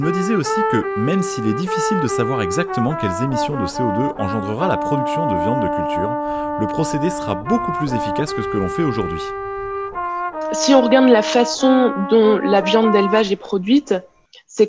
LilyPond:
\new Staff \with { instrumentName = "trombone" } { \time 4/4 \tempo 4 = 145 g'4 a'4 g'2 | a'4 g'4. fis'8 e'4 | d'8 cis'8 d'4 cis'4 d'4~ | d'1~ |
d'2 f'4 d'4 | g'1 | f'4 dis'2. | cis'4. c'8 cis'8 dis'8 f'4 | }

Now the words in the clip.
me disait aussi que même s'il est difficile de savoir exactement quelles émissions de CO2 engendrera la production de viande de culture, le procédé sera beaucoup plus efficace que ce que l'on fait aujourd'hui si on regarde la façon dont la viande d'élevage est produite, c'est